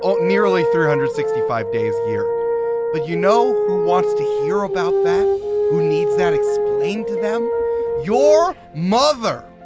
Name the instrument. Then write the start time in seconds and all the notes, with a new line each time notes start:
horn
0.00 A#4
1.14 A4
1.57 A#4
3.09 G#4
4.66 G4
5.39 G#4
6.94 A#4
8.07 G#4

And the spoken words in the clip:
nearly 365 days a year. But you know who wants to hear about that? Who needs that explained to them? Your mother.